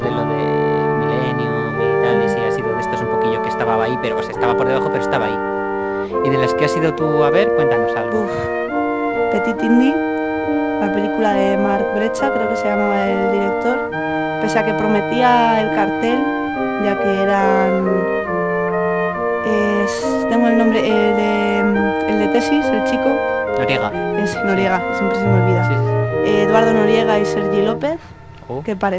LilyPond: <<
  \new Staff \with { instrumentName = "trumpet" } { \time 4/4 \tempo 4 = 69 d''1~ | d''4 ais'2 c''4 | d''4. dis''8 f''4 g''4~ | g''2 f''2 |
g''1 | f''8 dis''8 d''8 dis''8 d''4 dis''4 | f''4 g''2 f''8 g''16 gis''16 | f''4.~ f''16 dis''2~ dis''16 | }
  \new Staff \with { instrumentName = "horn" } { \time 4/4 fis'2 g'4 a'4~ | a'4 g'2 f'4~ | f'2 ais'2~ | ais'4 c''2 ais'4~ |
ais'2. dis''8 d''8 | c''8 ais'8 a'4 ais'4. a'8 | ais'2 c''4. gis'8 | ais'4. gis'8 g'2 | }
  \new Staff \with { instrumentName = "trombone" } { \time 4/4 a2 ais4 a4~ | a4 d'2 c'4 | ais2 f'8 d'8 dis'4~ | dis'2. d'4 |
dis'2~ dis'8 f'8 g'4 | c'4 f'2 dis'4 | d'4 dis'2.~ | dis'8 c'8 d'4 ais2 | }
  \new Staff \with { instrumentName = "tuba" } { \time 4/4 d2 g4 fis4~ | fis4 g2 a4 | ais2 d'8 ais8 dis'4 | d'4 c'8 ais8 gis4 ais4 |
dis2 dis'8 d'8 c'8 ais8 | a8 g8 f4 ais4 c'4 | ais4 dis'8 d'8 c'8 ais8 gis8 f8 | ais4 ais,4 dis2 | }
>>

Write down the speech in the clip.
de lo del milenio y tal, y Mm. sí, ha sido de estos un poquillo que estaba ahí, pero, o sea, estaba por debajo, pero estaba ahí. Y de las que has sido tú a ver, cuéntanos algo. Uf. Petit Indy, la película de Marc Brecha, creo que se llamaba el director, pese a que prometía el cartel, ya que eran... es- tengo el nombre, el de, el de tesis, el chico, Noriega. es Noriega, que siempre se me olvida. Sí, sí, Eduardo Noriega y Sergi López, Oh. que